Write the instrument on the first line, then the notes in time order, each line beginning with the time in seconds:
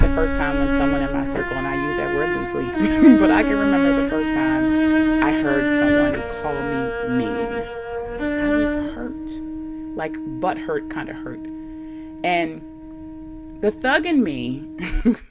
cello
0.00 C#4
1.38 F4
2.73 D#4
3.40 C#4
4.08 D#4
5.45 D4
6.15 A#3
8.18 D4
8.87 D#4